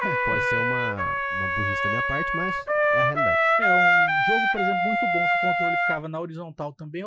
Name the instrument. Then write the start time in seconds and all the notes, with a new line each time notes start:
trumpet
0.00 B4
0.97 C#5
2.67 D5
3.15 E5
3.61 F5
4.08 G5
4.56 F5